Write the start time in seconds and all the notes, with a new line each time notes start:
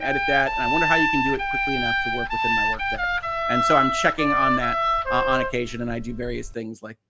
0.00 G5
0.45 A5
1.38 G5
2.29 A5
2.78 G5
2.97 F5
3.22 E5
4.17 D5
4.61 E5
5.05 C5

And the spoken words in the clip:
edit that, and I wonder how you can do it quickly enough to work within my workday. And so I'm checking on that uh, on occasion, and I do various things like